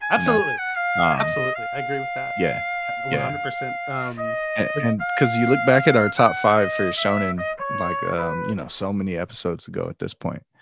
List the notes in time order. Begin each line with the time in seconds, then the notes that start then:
0.00 G#5
0.57 F#5
0.75 F5
1.16 D#5
1.55 F5
4.16 D#5
4.99 F5
6.16 F#5
6.55 D#5
6.96 E5
7.37 D#5
7.58 C#5
8.17 B4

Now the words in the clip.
absolutely. Um, absolutely. I agree with that. Yeah. Yeah. 100% um And because you look back at our top five for Shonen, like um, you know, so many episodes ago at this point,